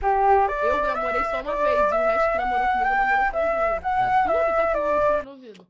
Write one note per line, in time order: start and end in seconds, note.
0.02 0.48 G4
0.48 0.94 D5
0.94 1.42 E5
1.46 1.91 D5
1.91 2.38 E5
2.38 2.84 F#5
2.84 3.31 G5
3.32 3.79 E5
3.82 4.27 F#5
4.27 4.73 E5
4.73 5.21 D5